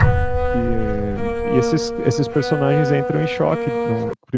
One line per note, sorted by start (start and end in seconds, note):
0.00 1.16 B3
1.16 2.33 A#3
2.33 3.50 B3
3.50 4.09 A#3